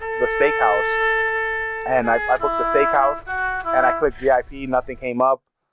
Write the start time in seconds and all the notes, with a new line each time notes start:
0.00 A4
2.02 G#4
2.39 E4
3.26 F#4
3.63 E4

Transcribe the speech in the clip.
the steakhouse, and I, I booked the steakhouse, and I clicked VIP, nothing came up.